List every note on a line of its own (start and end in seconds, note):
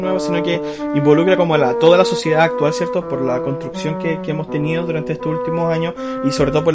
0.00 0.74 D3
0.76 1.49 D4
1.49 2.22 A#3
2.22 2.96 B3
2.99 3.72 E3
3.72 4.45 F#3
4.45 5.18 B2
5.18 5.92 B3
5.95 6.68 C4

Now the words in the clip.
nueva, sino que involucra como la, toda la sociedad actual, ¿cierto? Por la construcción que, que hemos tenido durante estos últimos años y sobre todo por